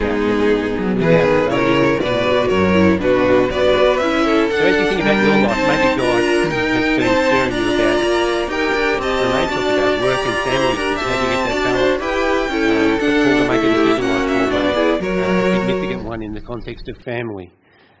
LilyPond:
<<
  \new Staff \with { instrumentName = "violin" } { \time 4/4 \tempo 4 = 120 gis'2 b'4 cis''4 | d''4 cis''4 b'4 d''4 | e''4 fis''4 g''4 a''4 | ais''4 g''4 a''4 ais''4~ |
ais''4 g''4 a''2 | ais''2 a''2 | g''2 fis''4 e''4 | fis''8 e''8 d''4 cis''2 | }
  \new Staff \with { instrumentName = "violin" } { \time 4/4 dis'2 gis'4 ais'4 | b'4 ais'4 fis'4 b'4~ | b'8 a'4. ais'4 c''4 | ais'2 c''4 d''4~ |
d''4 ais'4 dis''4 d''4~ | d''4 c''8 ais'8 e''4 d''8 c''8 | b'4 a'2~ a'8 g'8 | fis'4. gis'8 ais'2 | }
  \new Staff \with { instrumentName = "viola" } { \time 4/4 b2. e'4 | fis'4. e'8 d'4 fis'4 | e'4 d'2 dis'4 | f'4 dis'2 f'4~ |
f'4 g'2 fis'4 | g'2. fis'4 | g'4 e'4 d'4 e'4 | cis'4 d'8 e'8 fis'2 | }
  \new Staff \with { instrumentName = "cello" } { \time 4/4 gis4. fis8 e8 dis8 cis4 | b,4 fis,4 b,4 b4 | cis'4 d'4 g4 c'4 | d'4 dis'4 c'4 d'4 |
ais4 dis'8 d'8 c'4 d'4 | g'8 f'8 e'8 d'8 c'4 d'4 | e'4 cis'4 d'4 a4 | ais4 b4 fis2 | }
>>